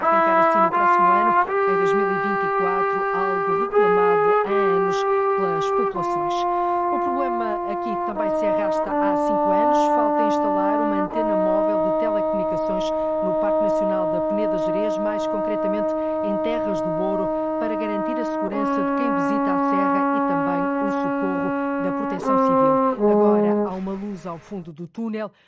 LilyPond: \new Staff \with { instrumentName = "trombone" } { \time 4/4 \tempo 4 = 81 e'4 f'4 g'2~ | g'4 gis'4 g'2 | f'2. dis'4 | d'2. dis'4~ |
dis'1~ | dis'1~ | dis'4 cis'2.~ | cis'2 c'4 gis4 | }